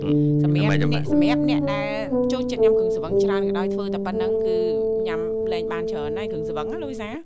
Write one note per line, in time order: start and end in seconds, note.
0.00 1.02 D3
1.09 1.59 D4
1.59 2.10 C#4
2.10 2.56 B3
2.56 3.07 A3
3.10 4.11 G3
4.11 7.16 A3